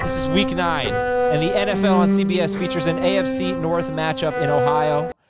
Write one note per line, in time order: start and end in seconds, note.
0.00 0.85 C4
0.86 1.71 B3
1.71 2.57 G3
2.59 4.29 C4
4.29 5.12 B3